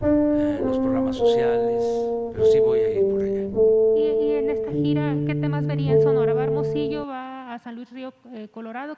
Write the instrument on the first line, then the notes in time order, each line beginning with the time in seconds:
tuba
0.01 D4
0.61 C4
1.18 A#3
2.37 A3
2.94 G3
3.54 A3
4.71 D3
5.87 A3